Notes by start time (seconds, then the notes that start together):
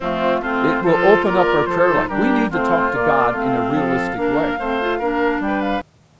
0.00 F3 A3 C4 F4
0.40 A3 C4 F4 C5
0.84 F3 F4 A4
1.25 A#3 A#4 D5
1.66 F3 A4 C5
1.87 D#4
2.08 G3 D4 G4 A#4
2.49 A3 C4 F4 C5
2.93 A#3 D5
3.31 A3 C4 F5
3.73 F3 A4
4.16 A#3 D4 A#4
4.59 A3 C4 C5
4.81 F4
4.98 A#3 D4 A#4
5.40 G3 G5
5.46 B4
5.61 F5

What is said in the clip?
It will open up our prayer life. We need to talk to God in a realistic way.